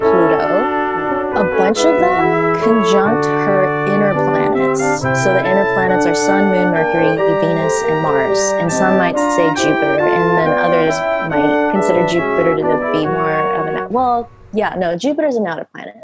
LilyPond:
<<
  \new Staff \with { instrumentName = "trumpet" } { \time 4/4 \tempo 4 = 138 a'2. b'4 | e''2 cis''4 d''4~ | d''2~ d''8 e''8 f''8 g''8~ | g''8 a''4 fis''2 g''8~ |
g''8 ais''2.~ ais''8 | a''4 ais''4 g''4 a''4 | g''2 fis''4 e''4~ | e''4 d''4 cis''2 | }
  \new Staff \with { instrumentName = "horn" } { \time 4/4 e'4 fis'2. | e'8 fis'8 gis'4 a'2~ | a'4. g'2 c''8 | ais'8 a'2. ais'8 |
c''8 d''4 c''8 ais'8 c''8 d''4 | dis''4 d''4 c''8 ais'8 a'4 | d''4 e''4 a'4 b'4 | fis'4. gis'8 ais'2 | }
  \new Staff \with { instrumentName = "trombone" } { \time 4/4 cis'4 d'2~ d'8 cis'8 | b4 e'2 fis'4~ | fis'4. d'4 c'8 d'8 e'8~ | e'4. d'2~ d'8~ |
d'8 g'2.~ g'8~ | g'4 f'4 g'4 f'4~ | f'4 e'4 d'2 | cis'4 d'8 e'8 fis'2 | }
  \new Staff \with { instrumentName = "tuba" } { \time 4/4 a4 d'4. cis'8 b8 a8 | gis8 fis8 e4 a4 d4~ | d4. b4 c'4 c8~ | c8 cis'4 d'2 ais8 |
a8 g4 a8 ais8 a8 g4 | c'4 d'4 e'4 f'4 | b4 cis'4 d'4 gis8 fis8 | gis8 ais8 b4 fis2 | }
>>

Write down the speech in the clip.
Pluto. Mm. A bunch of them conjunct her inner planets. So the inner planets are Sun, Moon, Mercury, Venus, and Mars. And some Mhm. might say Jupiter, and then others might consider Jupiter to be more of an well, yeah, no, Jupiter's an outer planet.